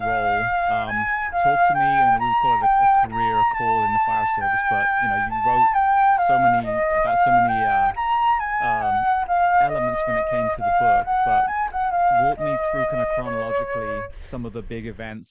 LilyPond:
\new Staff \with { instrumentName = "flute" } { \time 4/4 \tempo 4 = 136 f''2 gis''4 f''4 | g''4 ais''4 g''4 ais''4 | a''2 g''2 | a''4 g''4 f''4 dis''4 |
f''4 g''4 ais''4 gis''4 | fis''4 f''4 dis''2 | f''4 fis''4 gis''8 fis''8 f''4 | dis''2 cis''2 | }